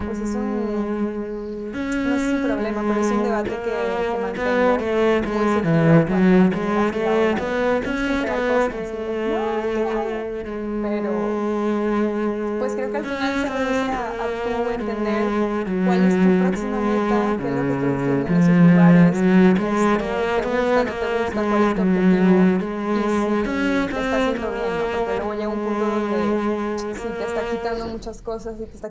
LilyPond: \new Staff \with { instrumentName = "cello" } { \time 4/4 \tempo 4 = 69 gis2 cis'4 gis4 | ais4 b8 a8 gis8 e8 fis8 gis8 | a8 b8 cis'8 b8 a2 | gis2. cis'8 c'8 |
ais4 gis4 fis4 gis4 | cis4 f4 fis8 gis8 ais8 b8 | ais8 gis8 fis4 gis4 cis'8 c'8 | ais4 gis2 ais4 | }